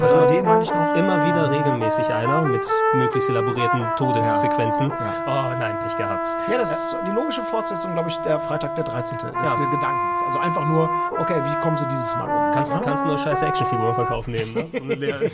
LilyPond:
\new Staff \with { instrumentName = "trombone" } { \time 4/4 \tempo 4 = 135 b4 a8 d'2~ d'8 | dis'4 f'8 g'8 a'4 g'4 | f'8 e'8 d'2 e'4~ | e'1~ |
e'1~ | e'4 f'2.~ | f'4 e'2~ e'8 d'8~ | d'8 cis'16 b16 cis'4 fis'2 | }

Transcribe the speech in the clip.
in Fall. 3D, Immer- meine ich noch. Immer wieder Genau, ja. regelmäßig einer mit möglichst elaborierten Todessequenzen. Ja. Oh nein, Pech gehabt. Ja, das ist die logische Fortsetzung, glaube ich, der Freitag der 13. des Ja. Gedankens. Also einfach nur, okay, wie kommen sie dieses Mal um? Kannst, Ja? kannst nur scheiße Actionfiguren verkaufen nehmen, ne? So eine leere,